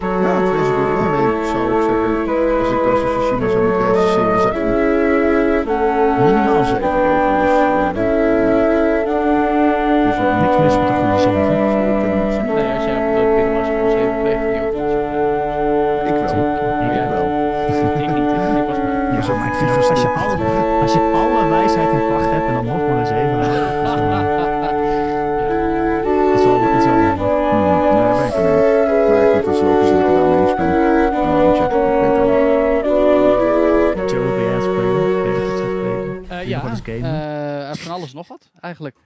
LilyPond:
<<
  \new Staff \with { instrumentName = "flute" } { \time 4/4 \tempo 4 = 53 cis''2 b'4 cis''8 dis''8 | e''4 fis''4 g''4 e''4 | fis''2 e''2~ | e''4 fis''2.~ |
fis''4 gis''4 a''2 | fis''2. a''4 | gis''4 e''4 fis''2~ | fis''8 e''8 d''4 cis''2 | }
  \new Staff \with { instrumentName = "horn" } { \time 4/4 a'2 b'4 a'4 | gis'4 a'4 b'4 a'4~ | a'4 b'2 a'4~ | a'1~ |
a'4 b'4 cis''2 | a'1 | d''4 cis''8 b'8 a'8 b'8 ais'8 b'8 | cis''4 fis'8 gis'8 ais'2 | }
  \new Staff \with { instrumentName = "viola" } { \time 4/4 fis'4 e'2 a4 | e'4 cis'4 d'4 e'4 | d'2. cis'4~ | cis'4 d'2.~ |
d'2 e'2 | d'2~ d'8 e'8 fis'8 e'8 | d'4 a'8 gis'8 fis'4 e'8 d'8 | cis'4 d'8 e'8 fis'2 | }
  \new Staff \with { instrumentName = "bassoon" } { \time 4/4 fis8 gis8 a4 gis4 fis4 | cis'4 a4 b4 cis'4 | d'4 b4 g4 a4~ | a4 d2. |
d'8 cis'8 b4 a2 | d2. d'8 cis'8 | b4 cis'4 d'4 cis'8 b8 | ais4 b4 fis2 | }
>>